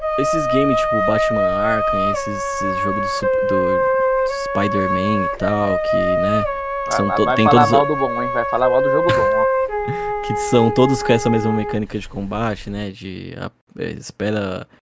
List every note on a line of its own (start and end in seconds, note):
0.00 2.14 D#5
2.14 3.21 C#5
3.21 4.28 C5
4.28 5.35 C#5
5.39 6.45 D#5
6.45 8.59 C#5
8.60 9.67 C5
9.68 11.82 G#4